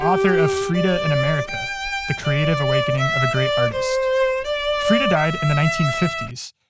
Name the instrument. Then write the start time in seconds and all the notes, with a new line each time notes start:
violin
0.00 G4
0.74 D5
1.47 G5
2.24 D5
2.97 E5
3.34 D5
3.72 C5
4.44 D5
5.16 E5